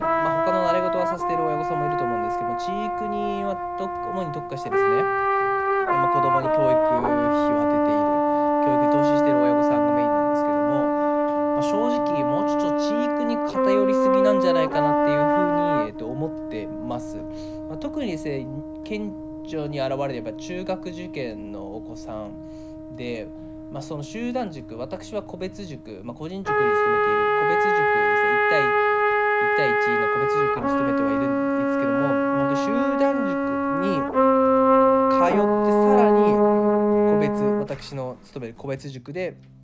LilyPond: \new Staff \with { instrumentName = "trombone" } { \time 4/4 \tempo 4 = 51 e'4 f'2. | g'4 f'8 dis'8 d'2~ | d'2.~ d'8 c'8~ | c'8 d'4 dis'2~ dis'8~ |
dis'1~ | dis'2~ dis'8 gis'4.~ | gis'2 cis'2~ | cis'4 c'4 gis2 | }